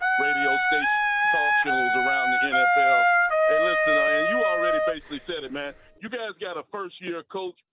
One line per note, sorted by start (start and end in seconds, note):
0.00 0.81 F#5
0.81 1.64 G#5
1.66 2.49 F#5
2.51 3.30 F5
3.30 4.97 D#5